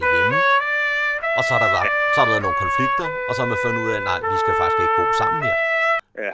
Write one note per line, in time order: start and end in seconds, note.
0.01 0.31 B4
0.31 0.59 C#5
0.59 1.19 D5
1.22 1.80 E5
1.80 2.40 D5
2.41 3.01 C#5
3.03 4.22 B4
4.22 5.41 A4
5.41 5.99 E5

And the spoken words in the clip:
hjemme, og så har, der været, ja. så har der været nogle konflikter, og så har man fundet ud af, at nej, vi skal faktisk ikke bo sammen mere. Ja.